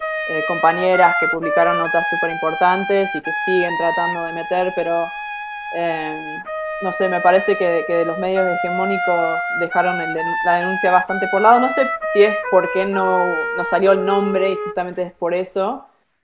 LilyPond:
\new Staff \with { instrumentName = "trumpet" } { \time 4/4 \tempo 4 = 130 dis''2 f''4 d''4 | gis''4 g''2 gis''4 | ais''4 gis''2.~ | gis''2 dis''2~ |
dis''2 f''2~ | f''4 fis''4 a''4 gis''4 | fis''4 e''4 dis''4 b'4 | ais'2 gis'2 | }